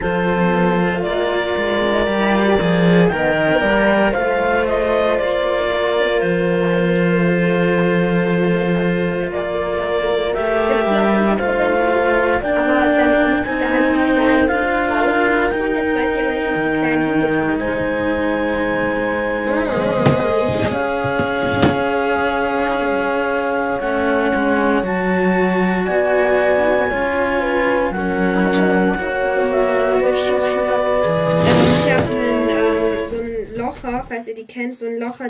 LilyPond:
<<
  \new Staff \with { instrumentName = "clarinet" } { \time 4/4 \tempo 4 = 58 c''4 d''2 g''4 | f''8 dis''8 d''4 c''2~ | c''4 d''4 e''4 f''4 | g''4 gis''8 g''8 f''4 g''4~ |
g''4 gis''2 dis''4 | f''2. fis''4 | a''4 gis''2 fis''4~ | fis''8 e''8 d''2 cis''4 | }
  \new Staff \with { instrumentName = "horn" } { \time 4/4 a'4 ais'2 dis''8 d''8 | c''4. ais'4. a'4~ | a'4 ais'2 c''4 | d''4 c''4. ais'4.~ |
ais'4 c''2. | cis''1~ | cis''4 d''4 cis''8 b'8 ais'4 | cis''4 b'2 a'4 | }
  \new Staff \with { instrumentName = "cello" } { \time 4/4 f'2 g'8 gis'8 ais'4 | f'1~ | f'2 g'4 f'4 | d'4 dis'4 f'4 dis'4~ |
dis'2. gis'4~ | gis'2. cis'4 | fis'2 f'4 cis'4 | fis'2 gis'4 e'4 | }
  \new Staff \with { instrumentName = "cello" } { \time 4/4 f4 ais8 gis8 g8 f8 dis8 g8 | a4 ais4 f2~ | f4 ais4 a8 g8 a4 | ais4 c'4 d'4 dis'4 |
dis4 gis2. | cis'2. a8 gis8 | fis4 b4 cis'4 fis4 | ais4 b4 e4 a4 | }
>>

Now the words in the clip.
so einen äh, Ständerteil äh, für meine äh, für meine Stifte gehabt. Dann wollte ich das aber eigentlich fürs Make, also ich habe kein Make-up, ich verwende auch das nicht, aber für so Lipgloss und so verwenden. Aber dann musste ich da halt die kleinen rausmachen. Jetzt weiß ich aber nicht, wo ich die kleinen hingetan habe. Ah, nee. Mann. Ist ja schön. Ah, ich habe aber noch was gefunden, was ich in mein Mäppchen reinpacke. Ähm, ich habe einen, ähm, so einen Locher, falls ihr die kennt, so einen Locher,